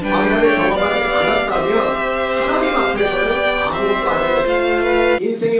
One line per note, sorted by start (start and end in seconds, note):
0.00 0.39 G3
0.00 0.74 D4
0.00 0.39 B4
0.00 0.76 G5
0.39 0.73 A3
0.39 0.73 C#5
0.73 1.47 B3
0.73 4.44 G4
0.73 1.48 D5
0.73 1.50 F5
1.50 2.97 C4
1.50 2.98 C5
1.50 2.61 E5
2.62 2.96 F5
2.96 3.71 B3
2.96 3.72 D5
2.96 3.70 G5
3.71 4.07 C4
3.71 4.82 C5
3.71 4.46 E5
4.07 4.44 B3
4.44 5.19 A3
4.44 5.18 F4
4.44 5.19 F5
4.82 5.19 B4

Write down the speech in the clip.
광야를 경험하지 않았다면 하나님 앞에서는 아무것도 아닌 것입니다. 인생이